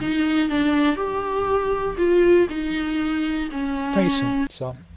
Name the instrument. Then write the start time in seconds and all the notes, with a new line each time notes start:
viola
0.00 D#4
0.49 D4
0.95 G4
1.97 F4
2.49 D#4
3.50 C#4